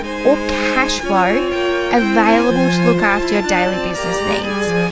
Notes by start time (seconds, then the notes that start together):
0.00 G#3 D#4 C5 G#5
1.01 C#4 F4 C#5
1.30 C4
1.51 A#3 G5
1.96 C4 E4 C5
2.22 G#5
2.47 F3 F4
2.98 F4 A5
3.21 E4
3.43 D4 D5
3.71 C4
3.93 A#3 G4 A#5
4.18 G#3
4.42 G3 G#4 G#5
4.67 F3